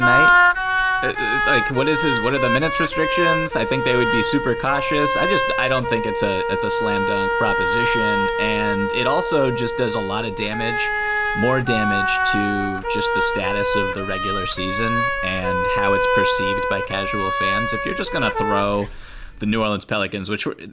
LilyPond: \new Staff \with { instrumentName = "oboe" } { \time 4/4 \tempo 4 = 103 f'4 fis'4 gis'4 ais'4 | c''8 cis''8 c''4 ais'2 | c''2 ais'2~ | ais'1~ |
ais'2 gis'2 | fis'2 ais'4 b'4 | dis''4 cis''4. b'4.~ | b'4 cis''2 b'8 a'8 | }